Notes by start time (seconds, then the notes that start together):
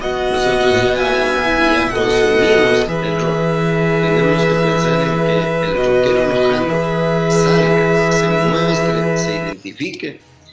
0.00 B3 F#4 D#5 F#5
0.95 E5 G#5
1.44 E4
1.89 B2 A4 D#5 F#5
2.86 E3 G#4 B4 E5
5.74 B2 F#4 D#5
6.67 E3 G#4 E5